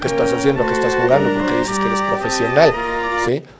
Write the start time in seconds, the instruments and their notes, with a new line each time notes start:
0.00 double bass A#3, cello C#4, viola A#4, trumpet G5
0.55 double bass A3, cello F#4, viola C5, trumpet A5
1.09 double bass G3, cello D4, viola A#4, trumpet A#5
1.38 double bass F#3, viola C5
1.64 double bass G3, cello G4, viola D5
2.17 double bass C4, viola D#5, trumpet A5
2.72 double bass A#3, cello F4, trumpet A#5
3.02 viola D5